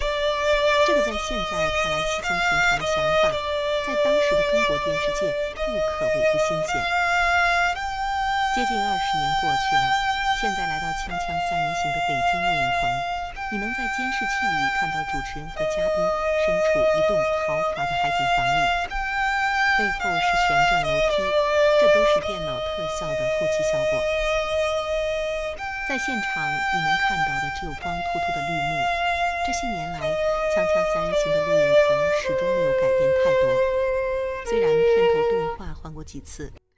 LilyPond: \new Staff \with { instrumentName = "violin" } { \time 4/4 \tempo 4 = 54 d''4 dis''4 f''8 dis''8 d''4~ | d''4 dis''4 f''4 g''4~ | g''2 f''2 | g''2 dis''2 |
f''4 g''4 f''8. dis''16 d''4 | dis''2. g''4~ | g''4 f''2 dis''4 | d''4 c''2 ais'4 | }